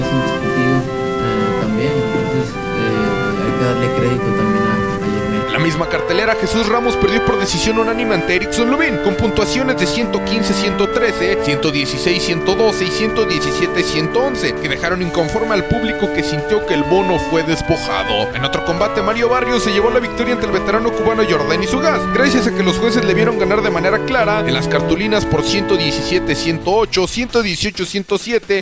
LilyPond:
<<
  \new Staff \with { instrumentName = "oboe" } { \time 4/4 \tempo 4 = 72 c''8 d''8 e''4 f''4 g''8 f''8 | e''4 d''4 e''4 f''16 e''16 f''8 | g''4 a''8 g''8 f''2 | e''2 d''2~ |
d''2 fis''2 | a''4 g''4 fis''8 e''8 d''4 | e''8 d''8 cis''4 d''4 cis''4 | b'2 a'2 | }
  \new Staff \with { instrumentName = "viola" } { \time 4/4 g'4 c''2 d''4~ | d''8 c''8 b'4 c''2 | d''4 a'2. | ais'4 a'4 fis'2~ |
fis'2 a'2~ | a'4 b'4 cis''4 b'4~ | b'4 a'4. gis'8 a'4~ | a'4 gis'4 e'2 | }
  \new Staff \with { instrumentName = "horn" } { \time 4/4 e'8 f'8 g'4 a'4 g'4~ | g'2. a'4 | g'4 e'4 d'2~ | d'4 cis'4 a2~ |
a2 d'2~ | d'2 cis'4 fis'4 | e'2 d'8 e'8 fis'4~ | fis'4 e'8 d'8 cis'2 | }
  \new Staff \with { instrumentName = "cello" } { \time 4/4 c'4. b8 a4 b4 | c'4 g4 c'4 b8 a8 | b4 cis'4 d'4 d4 | g4 a4 d2~ |
d2 d'2 | cis'4 b4 ais4 b8 a8 | gis4 a8 gis8 fis4. e8 | d4 e4 a,2 | }
>>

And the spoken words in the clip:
es indiscutido eh, también, entonces eh, eh, hay que darle crédito también a, a Yermel. La misma cartelera, Jesús Ramos perdió por decisión unánime ante Erickson Lubin, con puntuaciones de 115-113, 116-112 y 117-111, que dejaron inconforme al público que sintió que el bono fue despojado. En otro combate, Mario Barrios se llevó la victoria ante el veterano cubano Jordan Isugaz, gracias a que los jueces le vieron ganar de manera clara en las cartulinas por 117-108, 118-107